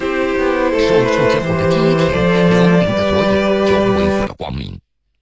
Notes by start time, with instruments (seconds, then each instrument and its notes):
0.00 cello C4, viola E4, violin G4 C5
0.38 cello B3
0.71 cello A3, violin A4
1.04 violin B4
1.41 cello E3, viola G4, violin C5
2.12 cello F3, viola A4, violin D5
2.86 cello G3, viola G4, violin B4